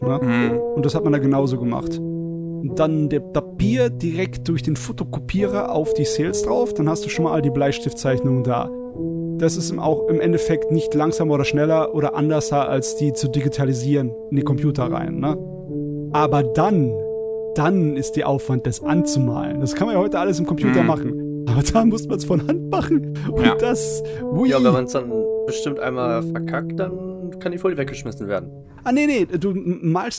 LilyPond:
\new Staff \with { instrumentName = "tuba" } { \time 4/4 \tempo 4 = 67 b8 ais8 gis8 fis8 e4 fis4 | b,2 b8 a8 gis4 | ais4 b4 e4 a4~ | a1 |
d8 e8 fis8 d8 a2~ | a4 d'2 d4~ | d2 a4 b4 | a4 e4 fis4 cis4 | }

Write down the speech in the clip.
ne? Mhm. Und das hat man da genauso gemacht. Dann der Papier direkt durch den Fotokopierer auf die Sales drauf, dann hast du schon mal all die Bleistiftzeichnungen da das ist auch im Endeffekt nicht langsamer oder schneller oder anderser, als die zu digitalisieren in die Computer rein, ne? Aber dann, dann ist der Aufwand, das anzumalen. Das kann man ja heute alles im Computer hm. machen. Aber da muss man es von Hand machen. Und ja. das, ui. Ja, wenn man es dann bestimmt einmal verkackt, dann kann die Folie weggeschmissen werden. Ah, nee, nee, du malst